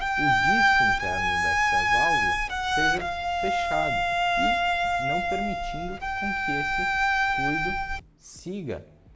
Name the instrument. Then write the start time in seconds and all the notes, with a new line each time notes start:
violin
0.00 G5
0.99 G#5
2.49 F#5
3.00 F5
6.00 G5